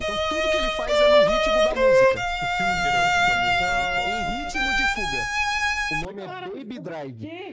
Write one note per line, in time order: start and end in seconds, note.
0.00 0.87 D#5
0.88 1.28 D5
1.28 1.71 D#5
1.75 2.16 C5
2.16 4.53 F5
4.53 4.95 G5
4.95 6.03 G#5